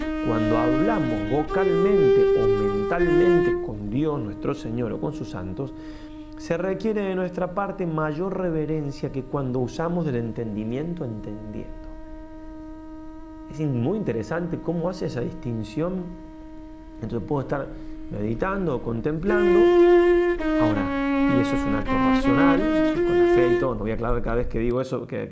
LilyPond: \new Staff \with { instrumentName = "viola" } { \time 4/4 \tempo 4 = 81 dis'2 g'2 | f'4 dis'2.~ | dis'1~ | dis'1~ |
dis'1~ | dis'1~ | dis'2 f'4. dis'8 | cis'4. c'8 cis'8 dis'8 f'4 | }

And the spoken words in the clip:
cuando hablamos vocalmente o mentalmente con Dios nuestro Señor o con sus santos, se requiere de nuestra parte mayor reverencia que cuando usamos del entendimiento entendiendo. Es muy interesante cómo hace esa distinción entonces puedo estar meditando o contemplando. Ahora, y eso es un acto racional, ¿sí? con la fe y todo, no voy a aclarar cada vez que digo eso, que,